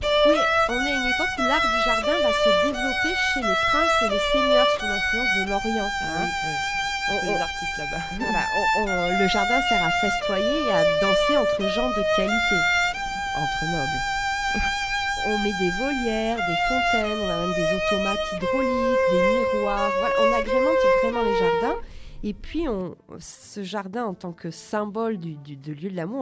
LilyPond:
\new Staff \with { instrumentName = "violin" } { \time 4/4 \tempo 4 = 88 d''8 e''8 fis''4 e''4 d''4 | fis''4 e''4 d''4 fis''4 | g''1 | a''4 f''2 d''4~ |
d''4 dis''4 f''4 g''4~ | g''1 | f''4 dis''2 c''4~ | c''4 cis''4 c''4 ais'4 | }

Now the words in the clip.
Oui, on est à une époque où l'art du jardin va se développer chez les princes et les seigneurs sous l'influence de l'Orient. Ah hein. oui, ouais, On- les artistes là-bas. Voilà, on- on- le jardin sert à festoyer et à danser entre gens de qualité, entre nobles. On met des volières, des fontaines, on a même des automates hydrauliques, des miroirs. Voilà, on agrémente vraiment les jardins. Et puis, on, ce jardin, en tant que symbole du, du- de lieu de l'amour,